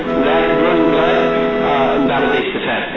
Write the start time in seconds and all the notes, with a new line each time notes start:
0.00 E3 B3 G#4 E5
2.12 A4 F#5